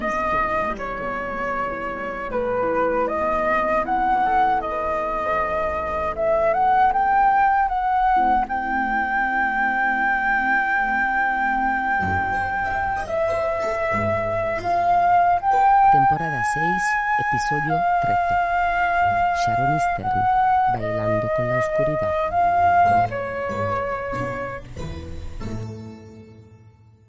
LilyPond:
\new Staff \with { instrumentName = "flute" } { \time 4/4 \tempo 4 = 78 dis''4 cis''2 b'4 | dis''4 fis''4 dis''2 | e''8 fis''8 g''4 fis''4 g''4~ | g''1~ |
g''4 e''2 f''4 | g''4 gis''2 f''4~ | f''2 fis''4 dis''4~ | dis''4 f''4 cis''2 | }